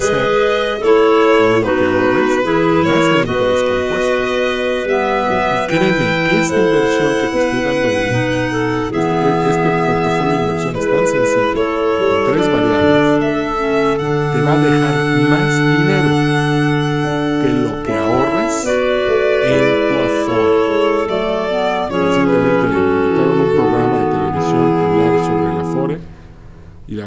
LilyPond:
<<
  \new Staff \with { instrumentName = "violin" } { \time 4/4 \tempo 4 = 74 dis''4 cis''4 b'4. cis''8 | dis''2 e''4 g''4 | fis''2. e''4~ | e''4~ e''16 b'4 cis''4 d''8.~ |
d''16 e''4 fis''2~ fis''8.~ | fis''2 e''4 d''4~ | d''4 cis''4 d''4 cis''8 b'8 | a'2 gis'2 | }
  \new Staff \with { instrumentName = "clarinet" } { \time 4/4 b'4 a'4 fis'4 gis'8 ais'8 | b'1 | c''4 b'4. a'8 gis'4~ | gis'4~ gis'16 b'4 a'4.~ a'16~ |
a'1~ | a'2. b'4~ | b'4 a'2 gis'4 | fis'2 e'2 | }
  \new Staff \with { instrumentName = "clarinet" } { \time 4/4 gis'4 e'4 dis'4 e'4 | fis'2 b4 e'4~ | e'2 dis'4 b4~ | b4~ b16 e'2 d'8.~ |
d'8. cis'8 d'2~ d'8.~ | d'2 e'4 fis'4 | e'2 a8 b8 cis'4~ | cis'4 b2. | }
  \new Staff \with { instrumentName = "tuba" } { \time 4/4 gis4 a4 b4 e4 | b2 g8 fis8 e4 | a4 b4 b,4 e4~ | e4~ e16 gis4 a8 g8 fis8 d16~ |
d16 a4 d2~ d8.~ | d4 d'4 cis'4 b8 a8 | gis4 a8 gis8 fis4 f4 | fis8 e8 dis4 e2 | }
>>